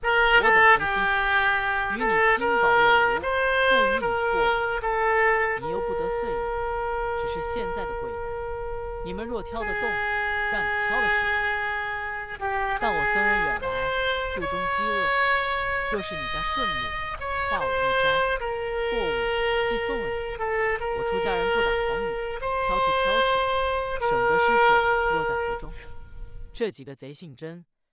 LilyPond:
\new Staff \with { instrumentName = "oboe" } { \time 4/4 \tempo 4 = 75 ais'8 a'8 g'4. a'8 ais'4 | c''4 ais'4 a'4 ais'4~ | ais'1 | gis'2.~ gis'8 g'8 |
gis'4 c''4 cis''2 | dis''4. cis''8 c''4 ais'4~ | ais'4. a'8 ais'2 | c''2 ais'2 | }